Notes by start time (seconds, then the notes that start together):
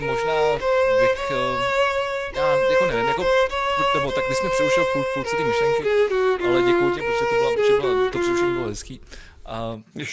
0.00 A#4
0.60 C5
1.15 C#5
2.34 C5
2.90 A#4
3.20 C5
3.49 C#5
4.08 C5
5.24 A#4
5.82 G#4
6.10 F#4
6.39 F4
7.00 A#4
7.56 G#4
7.83 F#4
8.14 F4